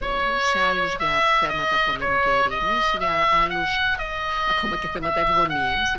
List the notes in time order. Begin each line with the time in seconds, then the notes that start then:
0.01 C#5
0.99 E5
1.48 D#5
2.00 C#5
2.50 D#5
3.00 E5
3.49 F#5
3.98 D#5
5.02 E5
5.49 F#5